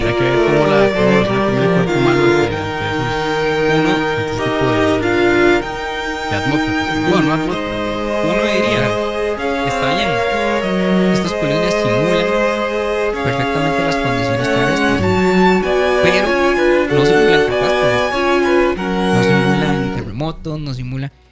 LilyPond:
<<
  \new Staff \with { instrumentName = "violin" } { \time 4/4 \tempo 4 = 96 d''2. f''4 | g''2. dis''4 | f''4 g''2. | dis''2. f''4~ |
f''4 dis''2.~ | dis''4 f''2 fis''4 | a''4 gis''2 fis''4 | gis''2 fis''2 | }
  \new Staff \with { instrumentName = "violin" } { \time 4/4 ais'4. c''8 ais'2~ | ais'1~ | ais'1 | c''2. cis''4~ |
cis''2 c''2~ | c''4 cis''2.~ | cis''4 d''4 cis''8 b'8 a'4 | d''4 cis''8 b'8 ais'2 | }
  \new Staff \with { instrumentName = "viola" } { \time 4/4 f'4 g'8 a'8 g'4 f'4 | dis'2. g'4 | f'4 dis'2.~ | dis'4 gis'2. |
ais'2 gis'2~ | gis'2. cis'4 | fis'2 f'4 fis'4~ | fis'4 f'4 cis'2 | }
  \new Staff \with { instrumentName = "cello" } { \time 4/4 ais8 a8 g8 fis8 g8 f8 dis8 d8 | dis2. dis'4 | d'4 dis'2 dis4 | gis2. cis'8 c'8 |
ais8 gis8 fis4 gis2~ | gis4 cis'2 a8 gis8 | fis4 b4 cis'8 d'4. | b4 cis'4 fis2 | }
>>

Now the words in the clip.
habría que ver cómo, la, cómo evoluciona también el cuerpo humano ante, ante esos Uno, ante ese tipo de, de, de- de- de atmósferas. digamos. Bueno, no atmósferas, de uno diría, lugares. está bien. Estas colonias simulan perfectamente las condiciones terrestres, pero no simulan catástrofes. No simulan terremotos, no simulan...